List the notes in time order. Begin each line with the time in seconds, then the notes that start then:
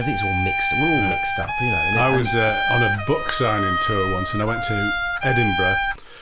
0.00 G5
1.46 G#5
2.24 G5
2.97 D#5
4.46 F5
5.20 G5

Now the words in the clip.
Everything's all mixed. We're all mixed up. You know. And I was uh, on a book signing tour once, and I went to Edinburgh,